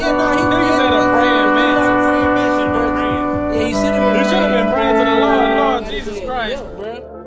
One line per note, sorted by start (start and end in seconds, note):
0.00 3.70 B3
0.00 4.74 D4
0.00 3.68 F#4
0.00 3.70 D5
3.70 4.73 G3
3.70 4.76 B4
3.70 5.81 E5
4.73 5.79 A3
4.73 5.80 C#4
4.73 5.27 A4
5.27 5.79 G4